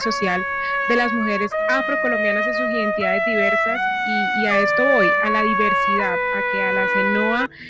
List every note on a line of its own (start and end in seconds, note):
0.00 1.50 C#5
1.51 3.00 D#5
3.00 3.75 E5
3.75 4.50 F#5
4.50 5.25 D5
5.25 5.98 C#5
5.98 7.46 B4